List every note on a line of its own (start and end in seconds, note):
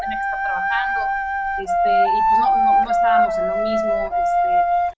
0.00 1.64 G5
1.66 2.04 F5
2.04 2.44 A5
2.44 2.85 G5
2.87 3.26 F5
3.26 4.08 E5
4.09 4.91 F5